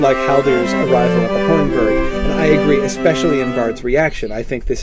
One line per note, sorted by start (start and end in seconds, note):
0.00 0.42 C4
0.00 0.42 G4
0.00 1.27 C5
0.00 0.43 E5
0.42 0.61 A3
0.42 0.85 C4
0.42 0.64 F5
0.61 0.82 G3
0.61 0.85 E5
0.86 1.28 F3
0.86 1.25 A4
0.86 1.70 D5
1.25 1.68 G3
1.25 1.66 G4
1.25 1.69 B4
1.66 2.10 C3
1.66 2.08 E4
1.66 3.79 G4
1.66 2.10 C5
2.10 2.93 G3
2.10 2.95 B3
2.10 2.94 D5
2.93 3.77 C3
2.93 3.37 C4
2.93 3.79 E5
3.37 3.79 B3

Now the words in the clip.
like Haldir's arrival at the Hornburg, and I agree, especially in Bard's reaction. I think this